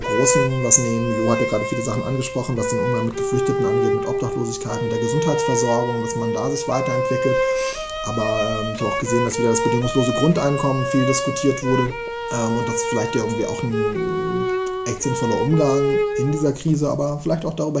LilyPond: \new Staff \with { instrumentName = "violin" } { \time 4/4 \tempo 4 = 116 b'4 c''2.~ | c''4 b'4 g'2~ | g'4 ais'2.~ | ais'4 c''2 dis''4~ |
dis''4 cis''8 b'8 ais'4 dis''4 | cis''2~ cis''8 b'8 ais'4~ | ais'2~ ais'8 gis'8 fis'4~ | fis'4 ais'4 gis'2 | }